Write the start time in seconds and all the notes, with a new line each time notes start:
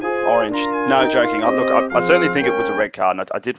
0.00 F4 G#4 C5 G#5
0.46 D4 F4 A#4 A#5
0.72 G#5
0.96 D#4 G5
1.21 F4 F5
1.41 C4 G4 C5 D#5
1.89 F3 C4 G#4 F5
2.37 A#3 C#4 A#4 G5